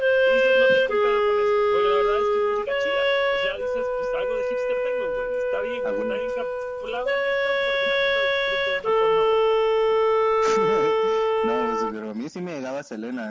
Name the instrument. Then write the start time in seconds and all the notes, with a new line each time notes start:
clarinet
0.00 C5
0.89 G#4
2.66 C#5
3.53 B4
7.05 C#5
8.83 A4